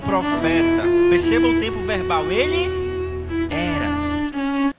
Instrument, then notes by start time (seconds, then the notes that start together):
viola
0.01 C#4
0.21 D4
0.40 E4
0.81 F4
1.23 E4
1.64 F#4
3.29 E4
3.49 D4
4.33 C#4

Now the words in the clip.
profeta. Perceba o tempo verbal. Ele era